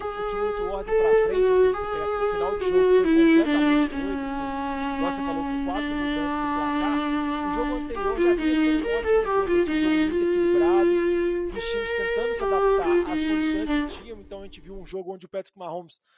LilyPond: \new Staff \with { instrumentName = "viola" } { \time 4/4 \tempo 4 = 138 gis'2 a'4 fis'4 | gis'2 fis'4 e'4 | d'4 cis'2.~ | cis'4~ cis'16 d'2~ d'8.~ |
d'2~ d'16 g'8 f'8 dis'8.~ | dis'16 ais'8 a'8 g'8 f'8 dis'4 f'8.~ | f'2~ f'8 ais'4.~ | ais'8 g'4 f'8 dis'4. d'8 | }